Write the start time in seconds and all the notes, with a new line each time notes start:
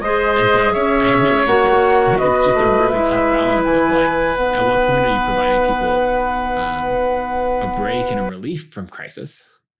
0.00 G#3 G#4 C5 D#5
0.73 C#4 C#5 E5
1.46 A#3 F#4 F#5
2.18 B3 B4 D#5
2.54 A3
2.88 G#3 E4 E5
3.64 E3 G#5
4.35 B3 D#4 F#5